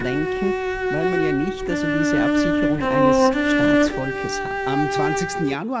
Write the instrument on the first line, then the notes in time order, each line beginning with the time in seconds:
cello
0.00 F#4
1.68 D4
2.80 C4
3.33 D4
3.89 G4